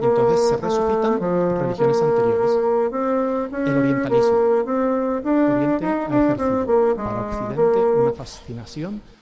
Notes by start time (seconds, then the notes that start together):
0.00 A#3
0.61 A3
1.19 F3
1.77 A#3
2.91 C4
3.51 C#4
4.09 A#3
4.64 C4
5.23 D4
5.81 D#4
6.09 D4
6.37 C4
6.66 A#3
6.96 G#3
7.56 A#3